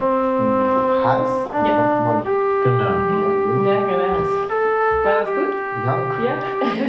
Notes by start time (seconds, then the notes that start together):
0.00 C4
1.52 D4
2.24 G4
4.49 A4
5.25 G4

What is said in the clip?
mh, heiß. Ja. Einfach mal Genau. ja. Ja, genau. War das gut? ja, Ja?